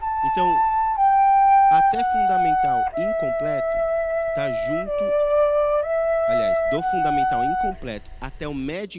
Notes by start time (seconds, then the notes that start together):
0.00 A5
0.96 G5
1.93 F#5
2.92 E5
4.85 D5
5.82 E5
6.77 F#5